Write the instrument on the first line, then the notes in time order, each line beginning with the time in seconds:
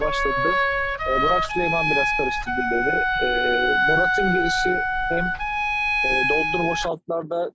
oboe
0.00 C#5
0.98 D#5
1.48 G#5
2.46 F#5
5.39 G#5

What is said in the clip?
başladı. E, Burak Süleyman biraz karıştırdı ileri. E, Murat'ın girişi hem e, doldur boşaltlarda